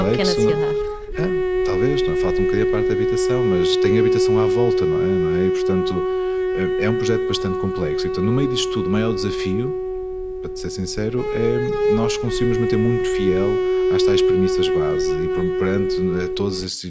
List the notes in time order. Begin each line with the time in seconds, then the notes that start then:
0.00 G#4
1.12 F#4
11.17 G#4
12.25 F#4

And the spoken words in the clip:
É uma pequena cidade. É, talvez, não é? falta um bocadinho a parte da habitação, mas tem habitação à volta, não é? Não é? E, portanto, eh, é um projeto bastante complexo. E, portanto, no meio disto tudo, o maior desafio para te ser sincero, é nós conseguimos manter muito fiel às tais premissas base e perante eh, todos estes